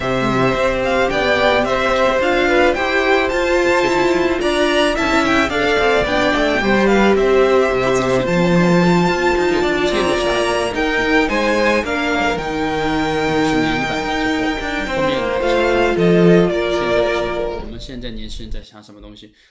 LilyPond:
<<
  \new Staff \with { instrumentName = "violin" } { \time 4/4 \tempo 4 = 109 e''4. f''8 g''4 e''4 | f''4 g''4 a''2 | ais''4 a''8 g''8 f''4 g''4~ | g''8 f''8 e''2 a''4~ |
a''2 ais''4. g''8~ | g''8 gis''4 f''4 g''4.~ | g''1 | f''4 dis''4 d''2 | }
  \new Staff \with { instrumentName = "violin" } { \time 4/4 c''2 d''4 c''4~ | c''8 b'8 c''2. | d''4 e''4 d''2 | c''8 b'8 c''2.~ |
c''4. d''2 ais'8~ | ais'8 c''4 ais'2~ ais'8~ | ais'2. c''4~ | c''4 a'4 ais'2 | }
  \new Staff \with { instrumentName = "viola" } { \time 4/4 g'1 | f'4 g'4 f'2~ | f'4 e'4 a'4 d'4 | g'2. f'4~ |
f'2.~ f'8 dis'8~ | dis'4. d'4 dis'4.~ | dis'1 | f'1 | }
  \new Staff \with { instrumentName = "cello" } { \time 4/4 c4 c'4 b4 c'4 | d'4 e'4 f'4 e'4 | d'4 cis'4 d'8 c'8 b8 a8 | g4 c'4 c4 f4~ |
f8 f'8 dis'8 d'8 c'8 ais4 dis'8~ | dis'8 gis4 ais4 dis4.~ | dis4. dis'4 d'8 c'8 ais8 | a4 f4 ais2 | }
>>